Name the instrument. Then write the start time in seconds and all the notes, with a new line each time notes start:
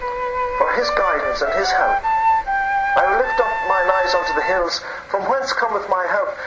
flute
0.00 B4
0.79 D5
1.43 E5
1.61 F#5
1.80 G5
2.02 A5
2.45 G5
3.21 A5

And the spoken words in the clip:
for His guidance and His help. I will lift up mine eyes unto the hills, from whence cometh my help?